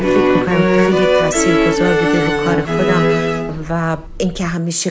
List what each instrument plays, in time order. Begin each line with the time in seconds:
0.00 cello B2, viola D4, violin F#4 B4
0.45 cello F#3, viola F#4, violin A#4 C#5
0.90 cello B3, violin B4 D5
1.31 cello C#4, viola E4, violin A4 E5
1.75 viola D4, cello D4
1.82 violin F#5
2.23 cello D3
2.42 viola C#4
2.65 cello E3, viola B3, violin G#4 E5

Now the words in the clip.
فکر می‌کنم خیلی تأثیر گذار بوده رو کار خودم و اینکه همیشه